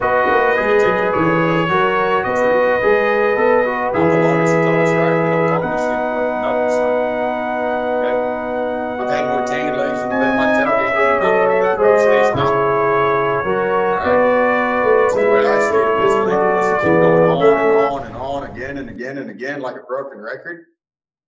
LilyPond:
<<
  \new Staff \with { instrumentName = "trumpet" } { \time 4/4 \tempo 4 = 107 dis''2 cis''2 | dis''2. e''4~ | e''2 fis''2~ | fis''1~ |
fis''2 gis''4 e''4 | dis''8 e''16 fis''16 dis''4 cis''2~ | cis''4 d''2 e''8 d''8 | cis''4 d''2 e''4 | }
  \new Staff \with { instrumentName = "horn" } { \time 4/4 b'2. ais'4 | b'1~ | b'1~ | b'1 |
dis''2.~ dis''8 cis''8~ | cis''4 c''4 gis'2 | ais'4 b'2. | a'2 gis'4 a'4 | }
  \new Staff \with { instrumentName = "trombone" } { \time 4/4 fis'4 gis'2 fis'4~ | fis'4 gis'4 a'8 fis'8 gis'4~ | gis'2 dis'2~ | dis'1 |
fis'2~ fis'8 dis'8 e'8 gis'8 | a'4 gis'8 fis'8 e'2 | fis'2. e'4~ | e'4 fis'4 b4 cis'4 | }
  \new Staff \with { instrumentName = "tuba" } { \time 4/4 b8 ais8 gis8 fis8 e4 fis4 | b4 gis4 b4 e4~ | e2 b2~ | b1~ |
b2 c'4 cis'4 | fis4 gis4 cis2 | fis4 b4. a8 gis4 | a8 g8 fis4 e4 a4 | }
>>